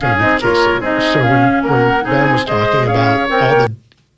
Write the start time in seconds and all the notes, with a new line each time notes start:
0.00 C#4 G#4 F5
0.17 C4 D#4 D#5
0.40 A#3 F4 A#4 C#5
0.80 C4 D#4 G#4 D#5
1.22 C#4 F5
1.62 A#3 A#4 F#5
2.01 C4 D#4 G#4 G#5
2.46 G#3 G#4 C5 D#5
2.86 C#4 C#5 F5
3.29 C4 A#4 G5
3.48 A#3